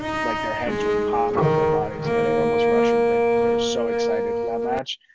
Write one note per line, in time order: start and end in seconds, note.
0.00 0.67 D#4
0.67 1.35 G#3
1.41 2.05 D#3
2.05 4.78 A#3